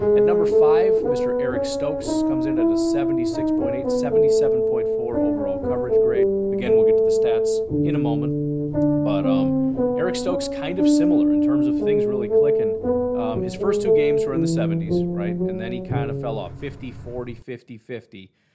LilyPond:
\new Staff \with { instrumentName = "tuba" } { \time 4/4 \tempo 4 = 117 gis4 a4 b4 cis'4 | dis'4 e'4. dis'8 cis'8 b8 | a2 d'8 cis'8 b8 a8 | g4 a2 d4~ |
d4 d'4 c'4 b4 | cis'4 d'2 gis4 | a4 b4 fis8 gis8 a4 | e4 f4 fis4 cis4 | }